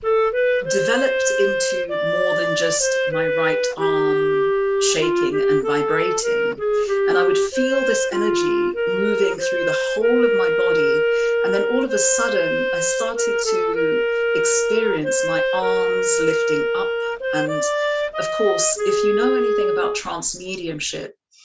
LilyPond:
\new Staff \with { instrumentName = "clarinet" } { \time 4/4 \tempo 4 = 96 a'8 b'8 c''2 d''4~ | d''8 c''8 b'4 g'2 | f'8 g'8 a'4 ais'8 gis'8 g'4 | c''4 f'4 ais'4 c''4 |
ais'2. c''4~ | c''4 ais'8 a'8 ais'2 | c''4 ais'2~ ais'8 c''8 | d''4 dis''4 gis'2 | }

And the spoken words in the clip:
developed into more than just my right arm shaking and vibrating. And I would feel this energy moving through the whole of my body. And then all of a sudden, I started to experience my arms lifting up. And of course, if you know anything about trance mediumship,